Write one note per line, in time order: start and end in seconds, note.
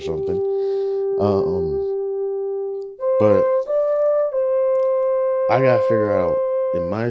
0.00 2.98 G4
2.98 3.65 C5
3.66 4.32 D5
4.32 6.98 C5